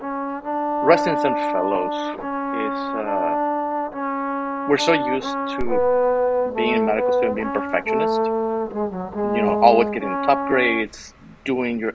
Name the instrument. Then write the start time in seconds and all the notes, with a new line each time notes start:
trombone
0.00 C#4
0.43 D4
2.21 C#4
3.04 D4
3.91 C#4
4.76 D4
5.22 C#4
5.68 B3
6.53 A3
6.94 B3
7.42 C#4
7.83 A3
8.71 G#3
8.90 F#3
9.13 G#3
9.99 C#4